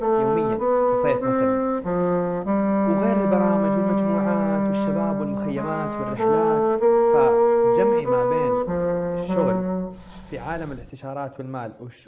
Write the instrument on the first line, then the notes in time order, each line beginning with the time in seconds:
bassoon
0.00 A3
0.58 B3
1.20 C4
1.84 F3
2.45 G3
5.55 G#3
6.17 A3
6.79 A#3
8.03 B3
8.66 F3
9.27 F#3